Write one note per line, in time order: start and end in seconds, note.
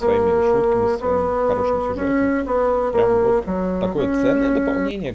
0.00 0.98 A#3
1.00 1.95 B3
1.95 2.44 C#4
2.45 2.92 B3
2.92 3.41 A#3
3.46 3.95 F#3
3.95 4.91 C#4